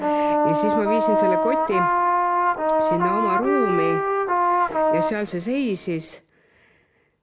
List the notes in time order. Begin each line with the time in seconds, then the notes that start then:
0.00 D4
0.84 D#4
1.70 F4
2.57 D#4
3.00 F4
3.42 G4
4.27 F4
4.71 D#4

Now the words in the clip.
-hmm. ja siis ma viisin selle koti sinna oma ruumi ja seal see seisis.